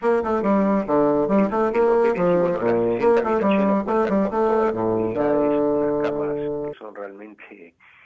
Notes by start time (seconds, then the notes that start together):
0.01 A#3
0.23 A3
0.42 G3
0.86 D3
1.28 G3
1.50 A3
1.72 A#3
2.16 F3
2.59 A#2
3.00 A#3
3.23 A3
3.41 G3
3.86 A3
4.08 G3
4.30 A3
4.72 A2
5.14 D3